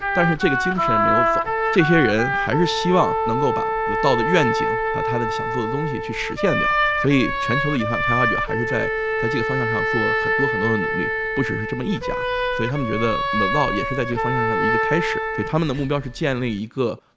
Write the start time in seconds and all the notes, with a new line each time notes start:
0.00 G4
0.39 F#4
0.76 E4
1.45 A4
1.77 F#4
2.16 G4
2.50 A4
6.36 D5
7.09 C#5
7.78 D5
8.47 A4
12.01 B4
12.73 C#5
14.15 A4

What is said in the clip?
但是这个精神没有走，这些人还是希望能够把道的愿景，把他的想做的东西去实现掉。所以全球的以太坊开发者还是在在这个方向上做很多很多的努力，不只是这么一家。所以他们觉得乐道也是在这个方向上的一个开始。所以他们的目标是建立一个